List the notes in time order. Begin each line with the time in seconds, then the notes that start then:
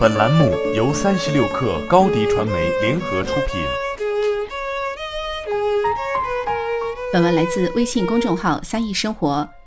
0.00 D5
0.50 C#5
2.02 G#4
2.47 C5
2.99 C#5
3.24 C5
3.47 C#5
3.98 G#4
4.49 C#5
4.96 D#5
5.45 G#4
5.95 C#5
6.24 B4
6.46 A#4
6.95 B4
7.94 A#4